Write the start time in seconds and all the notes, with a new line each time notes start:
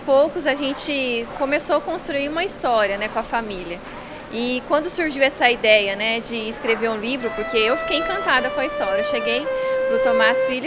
0.00 D5
7.19 E5
8.34 D5
9.43 C5